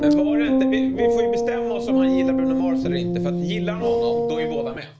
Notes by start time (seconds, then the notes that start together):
0.00 D4
0.46 C4
0.97 A#3
1.87 C4
2.83 F3
3.80 A#3